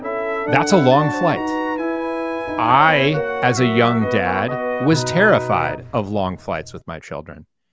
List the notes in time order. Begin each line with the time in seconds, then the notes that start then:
0.00 C#4 E4 A4 E5
0.44 D4 F#5
0.69 E4
0.90 F#4 D5 A5
1.11 C5
1.34 D#4 B4 A#5
1.77 E4 G#5
2.47 D#4
2.65 C#4 C#5
2.86 B3
3.12 A#3 F#4 F#5
3.55 F#3 A#4 E5
4.00 B3 B4 D#5
4.23 E4 A#4 C#5
4.46 F#4 B4 D#5
4.88 B2 D#4 F#4 B4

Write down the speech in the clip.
that's a long flight. I, as a young dad, was terrified of long flights with my children.